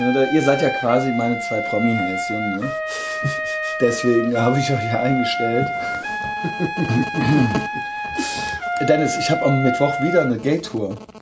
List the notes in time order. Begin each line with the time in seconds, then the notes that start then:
0.00 G5
0.88 F5
2.61 D#5
4.34 F5
6.03 G#5
8.60 F5